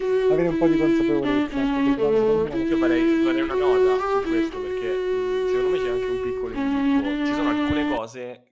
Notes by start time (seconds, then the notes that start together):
0.00 F#4
0.50 E4
1.22 D4
1.52 C#4
1.97 A3
2.53 E4
3.50 F#4
3.99 G4
4.25 E4
4.52 F#4
6.54 C#4
7.03 D4